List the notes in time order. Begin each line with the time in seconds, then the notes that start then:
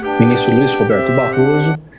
0.00 B3 D4 G4 G5
0.89 C4 E5
1.33 D4 F#5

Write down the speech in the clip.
ministro Luiz Roberto Barroso,